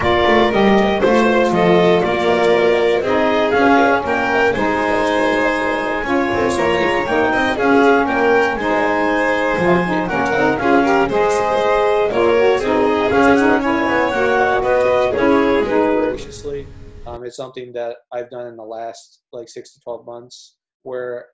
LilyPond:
<<
  \new Staff \with { instrumentName = "clarinet" } { \time 4/4 \tempo 4 = 119 d''4 dis''4 c''4 dis''4 | d''2 dis''4 f''4 | g''4 gis''2.~ | gis''4 ais''4 g''4 f''4 |
g''4 gis''2. | fis''4 f''4 dis''2 | cis''4 dis''4 f''8 fis''8 gis''4 | fis''4 dis''4 cis''4 b'4 | }
  \new Staff \with { instrumentName = "violin" } { \time 4/4 ais'2 c''4 a'4 | ais'2 gis'2 | ais'4 c''2. | cis''2~ cis''8 dis''8 gis'4 |
ais'4 c''2. | ais'4 gis'8 ais'8 c''2 | ais'4 gis'2 cis''4~ | cis''4 b'4 gis'2 | }
  \new Staff \with { instrumentName = "saxophone" } { \time 4/4 f'4 g'4 f'2~ | f'2 dis'4 cis'4~ | cis'4 dis'2. | f'2 dis'4 cis'4~ |
cis'4 dis'2 f'8 dis'8 | cis'8 dis'8 f'8 g'8 gis'2 | f'8 fis'8 dis'4 cis'8 dis'8 e'4 | fis'2 e'4 dis'4 | }
  \new Staff \with { instrumentName = "double bass" } { \time 4/4 ais8 a8 g4 a4 f4 | ais2 c'4 cis'4 | ais4 gis2. | cis'8 c'8 ais8 gis8 ais8 c'8 cis'4 |
ais4 gis2 f4 | ais8 c'8 cis'4 gis2 | ais4 c'4 cis'4. b8 | ais4 b4 cis'4 gis4 | }
>>